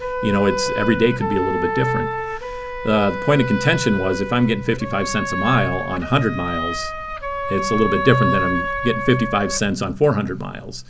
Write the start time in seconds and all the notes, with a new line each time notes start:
0.00 B4
1.19 A4
2.41 B4
4.79 C#5
6.00 D#5
7.20 C#5